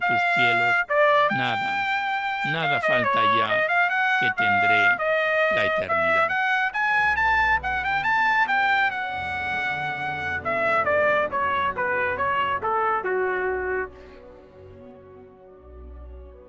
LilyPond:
\new Staff \with { instrumentName = "trumpet" } { \time 4/4 \tempo 4 = 138 f''2 d''4 g''4~ | g''2 f''8 dis''8 cis''4 | dis''8 f''8 fis''4 f''4. dis''8~ | dis''4. e''4 fis''4 gis''8~ |
gis''8 a''4 fis''8 g''8 a''4 g''8~ | g''8 fis''2.~ fis''8 | e''4 d''4 cis''4 b'4 | cis''4 a'4 fis'2 | }